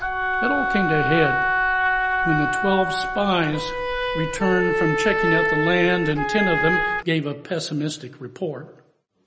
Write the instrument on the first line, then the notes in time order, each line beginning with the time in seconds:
oboe
0.00 F#4
3.52 B4
4.39 A4
6.16 G#4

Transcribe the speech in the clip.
It all came to a head when the 12 spies returned from checking out the land and 10 of them gave a pessimistic report.